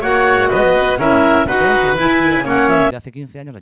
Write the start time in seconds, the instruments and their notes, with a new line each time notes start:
0.00 double bass A#3, clarinet F#4 F#5, oboe C#5
0.50 double bass B3, oboe B4, clarinet D#5
0.98 double bass C#4, clarinet E4 E5, oboe A#4
1.46 double bass D#4, clarinet F#4 F#5, oboe B4
1.97 double bass E4, clarinet E4 G#5
2.43 double bass A#3, clarinet C#4 F#5, oboe C#5
2.69 clarinet E5